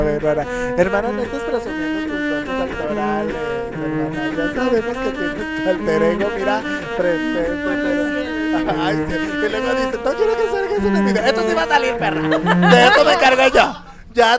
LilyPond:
\new Staff \with { instrumentName = "cello" } { \time 4/4 \tempo 4 = 145 gis8 ais8 b4 ais8 gis8 ais4 | dis'4 d'4 c'8 ais8 gis4 | ais4 dis4 dis'8 d'8 c'8 ais8 | c'8 d'8 dis'4 gis4 ais8 c'8 |
d'8 ais8 dis'4 d'2 | dis'4 dis4 dis'8 d'8 c'4 | ais2 g4 a4 | ais4 dis4 f4 ais4 | }